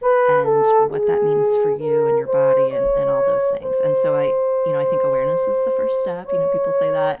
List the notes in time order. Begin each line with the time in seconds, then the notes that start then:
0.01 B4
0.44 A4
0.90 G#4
1.80 A#4
2.26 C5
2.70 C#5
3.61 C5
6.25 C#5